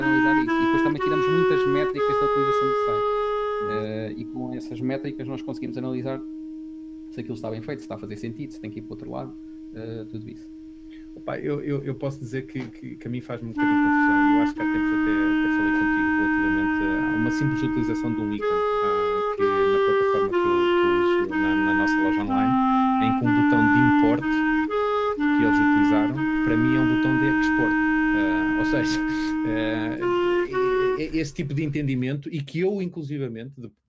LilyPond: \new Staff \with { instrumentName = "clarinet" } { \time 4/4 \tempo 4 = 62 dis'8 e'8 fis'4 gis'2 | dis'1~ | dis'1~ | dis'2 d'4 dis'4~ |
dis'2. gis'4 | g'4 f'4 dis'4 c'4 | d'4 dis'8 gis'8 d'4 dis'4~ | dis'2. f'8 fis'8 | }